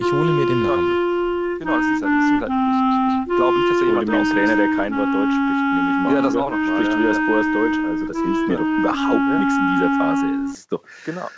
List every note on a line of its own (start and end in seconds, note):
0.00 1.61 F4
1.62 2.00 D#4
2.00 2.41 D4
2.46 3.26 C4
3.26 4.04 F4
4.04 4.85 D#4
4.87 6.47 C#4
6.47 8.09 D#4
8.10 8.51 E4
8.52 8.92 D#4
8.92 10.54 C#4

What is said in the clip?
Ich hole mir den genau, Namen. Genau, das ist halt, das ist halt ich, ich glaube nicht, dass da jemand. Mir einen Trainer, der kein Wort Deutsch spricht, nehme ich mal. Ja, das oder? auch noch. Spricht ja, wieder ja. Boas Deutsch, also das hilft mir ja. doch überhaupt ja. nichts in dieser Phase. Das ist doch, genau.